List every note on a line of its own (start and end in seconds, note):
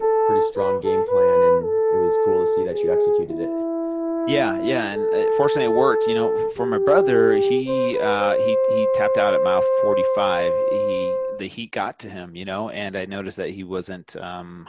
0.00 0.53 A4
0.55 0.82 B4
0.83 1.07 A4
1.07 1.60 B4
1.60 2.70 A4
2.70 3.25 G#4
3.28 4.91 E4
4.91 6.55 A4
6.56 7.65 G4
7.66 7.92 C5
7.92 8.18 B4
8.18 11.45 C5